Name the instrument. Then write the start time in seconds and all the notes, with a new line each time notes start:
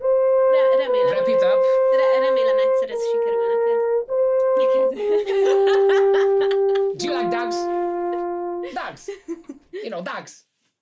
horn
0.00 C5
0.86 B4
1.14 C5
2.90 A#4
4.08 C5
4.95 G#4
5.24 G4
6.98 F4